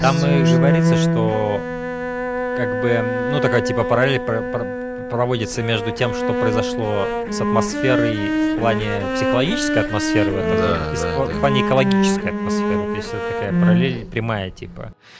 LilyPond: \new Staff \with { instrumentName = "cello" } { \time 4/4 \tempo 4 = 138 e2. b4~ | b1~ | b1~ | b8. ais4 b2 ais16~ |
ais8. gis4 d'4 dis'4 gis16~ | gis16 ais8 c'4 d'4 dis'4 a16~ | a8. ais4~ ais16 gis4 g4 | gis2 ais4 f4 | }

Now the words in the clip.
Там и говорится, что как бы, ну, такая типа параллель про- про- проводится между тем, что произошло с атмосферой в плане психологической атмосферы в этом да, году, да, и в, да. в плане экологической атмосферы. То есть это такая параллель прямая, типа.